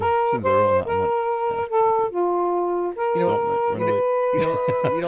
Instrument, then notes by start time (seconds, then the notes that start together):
saxophone
0.00 A#4
0.43 C5
0.85 A#4
1.68 A4
2.10 F4
2.95 A#4
3.77 B4